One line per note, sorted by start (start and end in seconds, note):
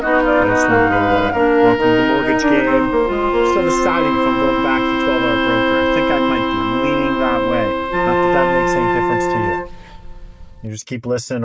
0.00 0.68 B3
0.00 1.33 D#4
0.00 0.22 F#4
0.00 0.22 D#5
0.22 0.44 F4
0.22 0.47 D5
0.47 0.91 F#4
0.47 0.69 D#5
0.68 0.87 A#3
0.68 1.79 F5
0.87 1.31 G#3
0.87 1.32 B4
1.32 1.77 A#3
1.32 1.78 D4
1.32 2.64 A#4
1.77 2.21 D#3
1.77 3.05 D#4
1.77 7.91 G5
2.21 2.41 D#4
2.41 2.63 D4
2.65 2.88 C4
2.65 9.66 C5
2.91 3.09 A#3
3.05 3.31 G#3
3.05 3.92 F4
3.32 3.53 A#3
3.54 7.92 C4
3.94 7.88 E4
7.90 9.67 F3
7.90 9.65 F4
7.90 9.66 A5